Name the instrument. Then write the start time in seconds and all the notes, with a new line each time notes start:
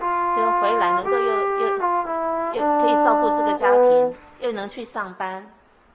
trombone
0.00 F4
1.05 G4
1.80 F4
2.05 E4
2.57 D4
3.59 B3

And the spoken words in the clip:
就回来能够又又又可以照顾这个家庭，又能去上班，